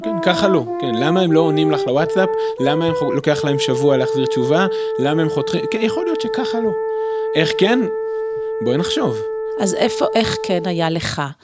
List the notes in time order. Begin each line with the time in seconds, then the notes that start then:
0.01 E4
0.65 F4
1.26 G4
1.95 A4
2.57 B4
3.23 A4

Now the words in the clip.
כן, ככה לא, כן. למה הם לא עונים לך לוואטסאפ? למה הם, לוקח להם שבוע להחזיר תשובה? למה הם חותכים? כן, יכול להיות שככה לא. איך כן? בואי נחשוב. אז איפה, איך כן היה לך?